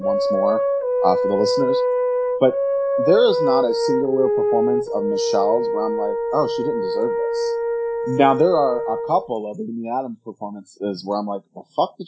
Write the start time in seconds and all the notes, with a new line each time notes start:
0.00 C#5
0.81 B4
2.44 C#5
3.25 B4
3.65 A#4
4.04 G#4
4.86 A#4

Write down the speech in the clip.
once more, uh, for the listeners. But there is not a singular performance of Michelle's where I'm like, oh, she didn't deserve this. Now there are a couple of Amy Adams performances where I'm like, the fuck did